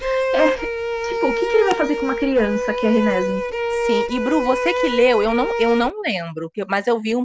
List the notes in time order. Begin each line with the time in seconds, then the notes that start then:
0.00 C5
0.56 A#4
2.35 B4
3.51 A#4
4.08 B4
5.27 A#4